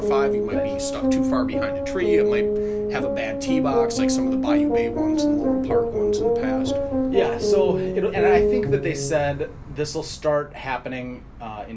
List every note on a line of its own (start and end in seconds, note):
0.00 0.49 G#3
0.52 1.01 C#4
1.01 1.50 C4
1.52 2.01 C#4
2.01 2.98 G#3
2.98 3.46 C#4
3.46 3.71 C4
3.72 3.96 A#3
3.96 4.45 C4
4.45 4.69 D4
4.69 4.94 A#3
4.95 5.16 D#4
5.16 5.41 D4
5.43 5.67 C4
5.69 5.92 A#3
5.92 6.17 G#3
6.19 6.41 A#3
6.41 6.65 C4
6.66 6.90 C#4
6.90 7.14 C4
7.14 7.38 A#3
7.41 7.65 G#3
7.65 8.14 F#3
8.15 8.64 G#3
8.64 9.13 C#3